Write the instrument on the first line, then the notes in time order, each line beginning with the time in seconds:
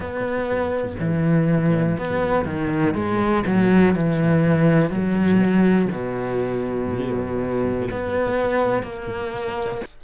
cello
0.00 B3
0.99 E3
1.98 B3
2.45 D#3
2.94 G#3
3.46 F#3
3.94 E3
4.90 F#3
5.91 B2
7.90 B3
8.83 A#3